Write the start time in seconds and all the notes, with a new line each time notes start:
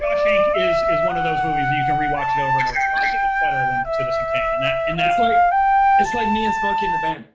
0.00 D5
0.54 E5
1.09 F#5
2.16 A5
2.74 G5
3.84 E5
4.96 F5
5.50 G5
6.04 A5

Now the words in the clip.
Shawshank is is one of those movies that you can rewatch it over and over. I think it's better than Citizen Kane. And that in that It's like it's like me and Smokey in the band.